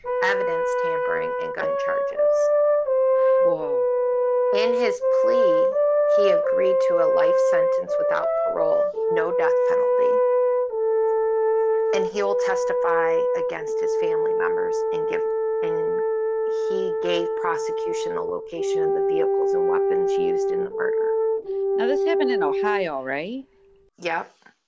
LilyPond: \new Staff \with { instrumentName = "horn" } { \time 4/4 \tempo 4 = 84 b'2~ b'16 cis''8. d''4 | c''4 b'2 c''4 | d''4 c''2 d''8 e''8 | d''8 a'8 b'2 a'4~ |
a'4 b'2 a'4~ | a'1~ | a'2 g'2~ | g'4 a'4 g'2 | }